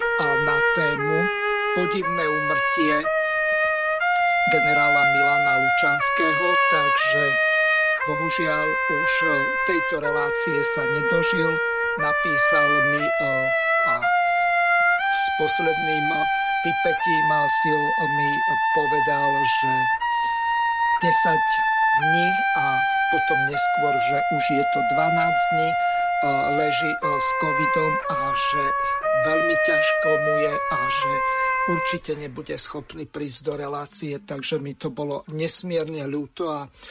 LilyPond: \new Staff \with { instrumentName = "trumpet" } { \time 4/4 \tempo 4 = 60 ais'4 gis'4 cis''4 dis''4 | f''2 cis''4 dis''4 | c''2 ais'2 | d''4 e''4 f''4 g''4~ |
g''4 a''2. | ais''4 a''4 g''4. f''8~ | f''2. c''4 | cis''4 dis''4. cis''8 c''4 | }